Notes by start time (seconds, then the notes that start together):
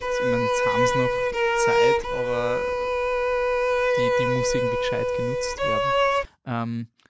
0.00 B4
1.32 A#4
2.03 B4
5.57 C#5